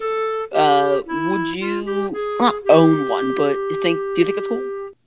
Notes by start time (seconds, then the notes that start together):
0.00 A4
0.51 G4
1.05 E4
1.58 F4
1.84 G4
2.10 G#4
2.63 G4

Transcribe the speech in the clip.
Uh, would you not own one, but you think? Do you think it's cool?